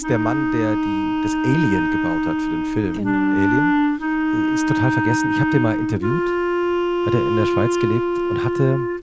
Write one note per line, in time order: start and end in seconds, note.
0.00 3.00 D#4
3.01 3.98 D4
3.98 5.98 D#4
6.00 9.00 F4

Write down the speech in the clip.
ist der Mann, der die, das Alien gebaut hat für den Film Genau. Alien. Äh, Ist total vergessen. Ich habe den mal interviewt. Hat er in der Schweiz gelebt und hatte